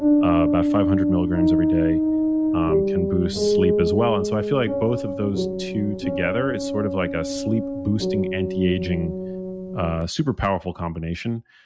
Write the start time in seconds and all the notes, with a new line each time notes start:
0.00 D4
1.33 D#4
2.68 G3
3.35 G#3
4.66 C#4
5.35 F#3
6.02 C#4
8.00 F#3